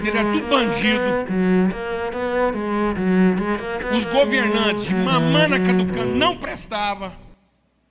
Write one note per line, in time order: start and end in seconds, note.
0.00 0.39 G#3
0.39 0.82 A#3
0.83 1.25 B3
1.28 1.71 F#3
1.71 2.12 A#3
2.12 2.53 B3
2.53 2.95 G#3
2.96 3.38 F#3
3.38 3.59 G#3
3.59 3.80 A#3
3.82 4.02 B3
4.02 4.21 A#3
4.21 4.84 G#3
4.88 5.08 F#3
5.08 5.47 E3
5.47 5.90 F#3
5.90 6.33 B2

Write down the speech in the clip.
dele eram tudo bandido. Os governantes de mamana caducando não prestava.